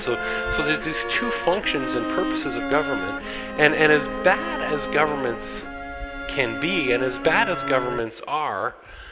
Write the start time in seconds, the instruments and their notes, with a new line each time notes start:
0.00 cello A3 F4, viola C5, oboe F5
0.80 cello A#3, viola A#4, oboe C#5
1.61 cello C4 D#4, viola G#4, oboe D#5
2.38 cello C#4, oboe F5
3.19 cello G#3 C4, oboe D#5
5.59 cello C#4, oboe F5
7.22 cello C#3, oboe E5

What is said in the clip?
So, so there's these two functions and purposes of government. And, and as bad as governments can be, and as bad as governments are,